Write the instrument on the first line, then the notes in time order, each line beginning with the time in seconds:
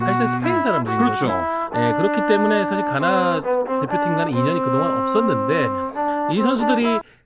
trombone
0.00 F#4
0.42 E4
0.86 F#4
1.27 E4
1.72 D4
2.98 C4
3.43 B3
3.66 C4
3.88 D4
4.32 C4
5.94 D4
6.36 C4
6.59 D4
6.83 E4